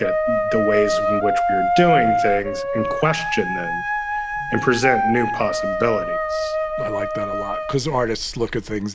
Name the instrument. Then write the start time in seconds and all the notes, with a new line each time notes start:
flute
0.00 D#5
1.20 F5
2.43 C#5
3.01 G#5
4.81 G5
5.12 G#5
5.38 D#5